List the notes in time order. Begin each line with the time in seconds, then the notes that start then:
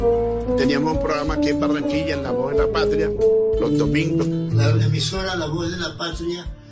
0.00 A#3
0.45 B3
0.90 C#4
1.34 D4
1.81 C#4
2.27 B3
2.50 A3
2.71 G#3
3.17 A3
3.63 D3
4.06 E3
4.51 A2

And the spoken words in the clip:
teníamos un programa aquí en Barranquilla, en La Voz de la Patria, los domingos. La emisora La Voz de la Patria